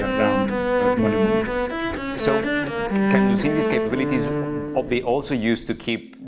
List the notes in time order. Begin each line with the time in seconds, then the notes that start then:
0.00 C4
0.49 B3
0.97 A3
1.46 B3
1.70 E4
1.96 C#4
2.19 A3
2.43 D4
2.66 A#3
2.89 G3
3.42 A3
3.90 D3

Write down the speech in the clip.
around uh, money movements. so can Lucinity's capabilities be also used to keep